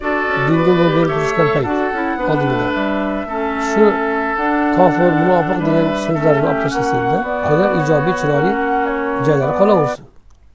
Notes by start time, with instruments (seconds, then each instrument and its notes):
0.00 bassoon D4, clarinet F#4, oboe A4, flute D5
0.27 bassoon C#4
0.51 bassoon B3, oboe B4
0.83 clarinet G4
1.07 bassoon A3, oboe C#5, flute E5
1.36 clarinet A4
1.62 bassoon D4, clarinet F#4, oboe A4, flute F#5
1.92 bassoon C#4, clarinet E4
2.15 bassoon B3, clarinet D4, oboe B4
2.46 bassoon A3
2.73 bassoon G3, flute E5
3.25 bassoon A3, clarinet C#4, oboe A4
4.35 bassoon D4, clarinet D4, flute F#5
5.01 bassoon D3
5.58 bassoon G3, oboe B4, flute E5
6.13 bassoon A3, clarinet C#4, oboe A4
6.44 oboe G4
6.69 bassoon A#3, oboe F#4, flute F#5
7.21 bassoon B3, clarinet B3, flute D5
7.77 flute C#5
8.31 bassoon A#3, clarinet C#4, flute F#5
8.86 flute C#5
9.40 bassoon B3, clarinet B3, flute D5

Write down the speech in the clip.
dinga yo'l berib turishgan payt oldingi davr. Shu kofir munofiq degan so'zlarni olib tashlasakda qolgan ijobiy chiroyli joylari qolaversin.